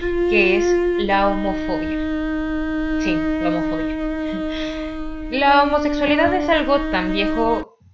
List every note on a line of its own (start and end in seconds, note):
0.00 1.08 F4
1.08 5.44 D#4
5.45 6.54 D4
6.54 7.63 D#4